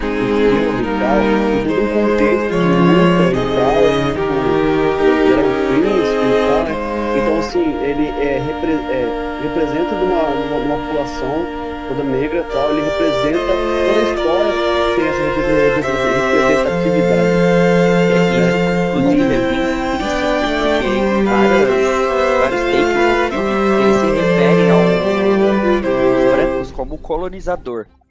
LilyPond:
<<
  \new Staff \with { instrumentName = "violin" } { \time 4/4 \tempo 4 = 72 gis'4 ais'4 c''4 cis''4 | dis''4 ais'2 dis''4 | f''1~ | f''2. d''4 |
dis''4 d''4 c''4 e''4 | f''2. g''4~ | g''4. f''8 e''4 f''4 | e''4 d''2 c''4 | }
  \new Staff \with { instrumentName = "violin" } { \time 4/4 dis'2. f'4 | gis'4 g'2 gis'4 | c''4 ais'2.~ | ais'1 |
c''4 ais'4. a'8 c''4~ | c''1 | d''4 c''8 b'8 c''4. b'8 | c''2~ c''8 b'8 g'4 | }
  \new Staff \with { instrumentName = "viola" } { \time 4/4 c'4 ais4 gis2 | dis'1~ | dis'4 d'2.~ | d'2. g'4 |
f'2. g'4 | a'2. e'4 | d'4 g'2 f'4 | g'4 a'4 g'8. f'16 e'4 | }
  \new Staff \with { instrumentName = "cello" } { \time 4/4 gis4 g4 gis4 f4 | c8 cis8 dis4 dis'8 cis'8 c'4 | gis4 ais2.~ | ais1 |
a4 ais4 f'4 c'4 | f2. c'4 | b8 a8 g4 c'8 b8 a4 | g4 f4 g4 c4 | }
>>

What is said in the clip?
do filme e tal, tem todo um contexto de luta e tal, e tipo, Uhum. ele era o príncipe e tal, né? Então, assim, ele é, repre- é, representa de uma, numa, numa população toda negra e tal, ele representa toda a história tem essa representa- representa- representatividade. É, né? isso, inclusive, E- é bem explícito, porque em várias, vários takes do filme, eles se referem ao os brancos como colonizador,